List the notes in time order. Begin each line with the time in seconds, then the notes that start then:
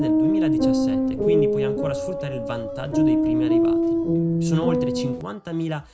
0.00 D#4
0.59 C4
1.18 G#3
1.76 C#4
2.92 D#4
3.47 E4
4.04 E3
4.62 B3